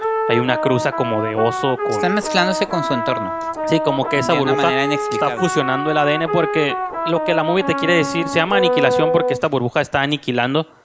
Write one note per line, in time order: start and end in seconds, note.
0.00 0.44 A4
0.46 0.90 D#4
0.90 1.35 E4
1.37 1.78 F#4
1.78 2.22 G#4
2.24 2.68 D#4
2.69 3.56 E4
3.56 4.00 D#4
4.05 4.44 E4
4.44 5.33 G#4
5.36 6.25 F#4
6.27 6.68 G#4
6.68 6.90 F#4
6.93 7.13 E4
7.13 7.58 D#4
7.58 8.47 C#4
8.50 9.39 B3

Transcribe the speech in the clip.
Hay una cruza como de oso con... Están mezclándose con su entorno. Sí, como que esa De burbuja está fusionando el ADN porque lo que la movie te quiere decir se llama aniquilación porque esta burbuja está aniquilando,